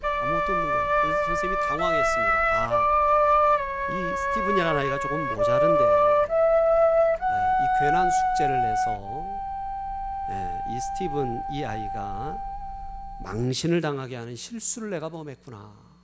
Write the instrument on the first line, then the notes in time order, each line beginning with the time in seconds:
flute
0.02 D5
1.77 E5
2.69 D5
3.57 C#5
5.37 D5
6.28 E5
7.19 F#5
8.97 G5